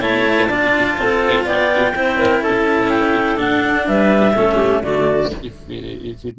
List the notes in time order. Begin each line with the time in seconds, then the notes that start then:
0.00 A3 E4 C#5 A5
0.48 D4 F4 D5
0.97 C4 A4
1.44 B3 D5 G5
1.95 C4 E4 C5
2.18 A#4
2.40 C#4 A4 A5
2.89 G5
3.36 D4 F#5
3.87 G3 B4 E5
4.34 A3 C#4 A4
4.55 G4
4.82 D3 A3 F#4 D5